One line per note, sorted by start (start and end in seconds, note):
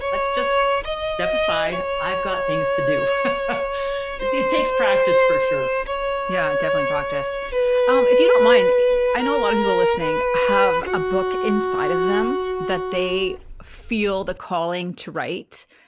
0.00 0.83 C#5
0.84 1.67 D#5
1.71 4.19 C#5
4.19 5.86 C5
5.86 7.52 C#5
7.52 9.18 B4
9.18 10.00 A#4
10.00 10.83 B4
10.86 13.36 F#4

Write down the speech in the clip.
Let's just step aside. I've got things to do." it, it takes practice for sure. Yeah, definitely practice. Um, if you don't mind, I know a lot of people listening have a book inside of them that they feel the calling to write.